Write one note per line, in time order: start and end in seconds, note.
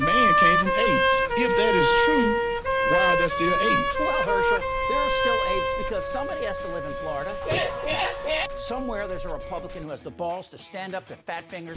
0.00 0.65 D5
0.65 1.29 C5
1.29 2.61 A#4
2.64 3.28 C5
3.28 3.94 C#5
3.94 4.26 C5
4.26 4.59 A#4
4.60 5.92 C5
5.92 9.83 C#5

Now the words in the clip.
man came from apes. If that is true, why are there still apes? Well, Herschel, there are still apes because somebody has to live in Florida. Somewhere there's a Republican who has the balls to stand up to fat fingers.